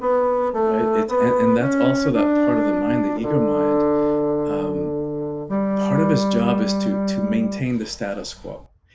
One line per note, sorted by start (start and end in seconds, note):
0.00 0.52 B3
0.52 1.06 A3
1.08 1.59 B3
1.59 2.12 C#4
2.12 3.19 D4
3.22 5.48 D3
5.48 7.63 G3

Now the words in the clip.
right? It and, and that's also that part of the mind the ego mind. Um, part of his job is to to maintain the status quo.